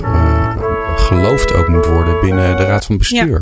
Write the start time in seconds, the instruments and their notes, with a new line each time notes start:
0.00 tuba A2, trombone C#4, horn E4, trumpet A4
0.56 tuba A3, trombone E4, horn A4, trumpet C#5
1.14 tuba G#3, horn B4, trumpet E5
1.70 tuba A3, horn A4, trumpet C#5
2.25 tuba A#3, trombone C#4, horn C#5, trumpet F#5